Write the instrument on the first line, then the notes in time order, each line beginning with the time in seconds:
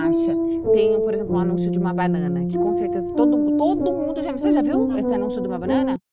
tuba
0.00 E4
0.64 A3
1.28 F3
2.53 F4
3.14 D4
3.79 C#4
4.41 D4
4.71 C4
5.01 B3
5.67 C4